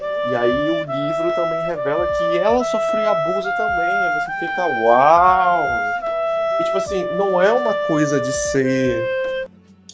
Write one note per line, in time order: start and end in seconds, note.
0.00 0.86 D5
0.86 1.72 E5
1.74 2.58 D5
2.58 3.43 E5
3.43 4.26 F5
4.26 5.12 G5
5.15 6.00 F5
6.00 6.86 E5
6.86 8.58 D5
8.60 9.46 C5